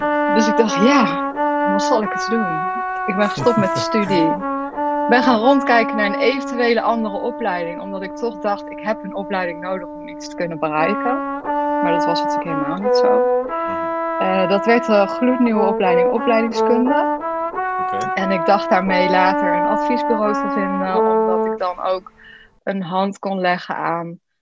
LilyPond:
\new Staff \with { instrumentName = "trombone" } { \time 4/4 \tempo 4 = 89 d'4 cis'4 d'4 fis'4~ | fis'4 e'4 d'8 cis'8 d'4 | cis'2 d'2~ | d'1 |
cis'4 d'4. cis'8 b4 | e'2. a8 b8 | cis'8 a8 d'8 e'8 fis'4 e'4 | d'2 cis'4 a4 | }